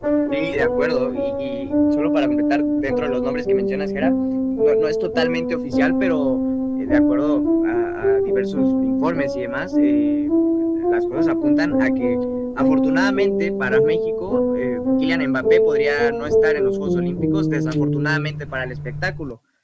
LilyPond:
\new Staff \with { instrumentName = "tuba" } { \time 4/4 \tempo 4 = 105 d'8 cis'8 b4 cis'4 d'4~ | d'4 b4 g4 c'4 | a4 b4 c'2 | d'4 e'8 f'8 g'8 g8 c'4 |
cis'4 d'4 e'4 f'8 e'8 | d'8 c'8 b4 c'4 g4 | a4 b4 c'4 a4 | ais8 a8 g8 f8 dis4 d4 | }